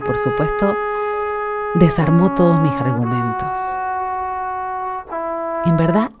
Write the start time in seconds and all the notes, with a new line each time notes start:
0.00 G#4
2.00 C#4
3.02 F#4
5.10 E4